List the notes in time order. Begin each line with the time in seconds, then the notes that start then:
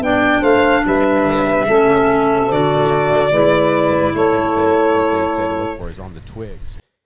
0.00 B3 D4 D5 G5
0.40 A3 C5 F5
0.86 G3 B4 E5
1.66 A3 C#4 A4
2.50 D3 F#4 D5
3.31 G#3 E4 B4
4.14 A3 A4 C#5